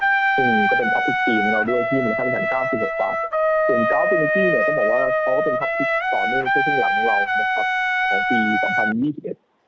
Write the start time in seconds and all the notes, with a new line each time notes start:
0.00 G5
0.81 F#5
1.66 E5
3.31 D#5
5.60 E5
6.00 F#5
6.44 G5
7.27 F#5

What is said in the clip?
ซึ่งก็เป็น top pick ปีของเราด้วยที่มูลค่าพื้นฐาน96บาท ส่วน Gulf Energy เนี่ยต้องบอกว่าเขาก็เป็น top pick ต่อเนื่องช่วงครึ่งหลังของเรานะครับ ของปี2021